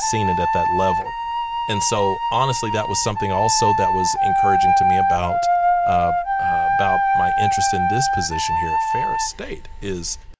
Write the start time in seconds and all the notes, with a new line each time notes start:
0.00 A5
1.04 A#5
3.14 A5
4.15 G5
5.21 F5
6.23 G5
8.28 A5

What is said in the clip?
seen it at that level. And so, honestly, that was something also that was encouraging to me about uh, uh, about my interest in this position here at Ferris State is